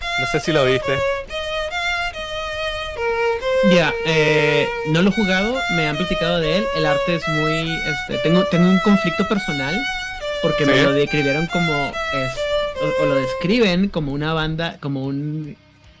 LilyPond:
\new Staff \with { instrumentName = "violin" } { \time 4/4 \tempo 4 = 141 f''4 dis''4 cis''4 dis''4 | f''4 dis''2 ais'4 | c''4 ais'2. | fis''4 f''4 dis''4 cis''4~ |
cis''4 e''4 fis''4 d''4 | e''2 fis''2 | d''2 g''4 f''4 | e''4 d''4 c''2 | }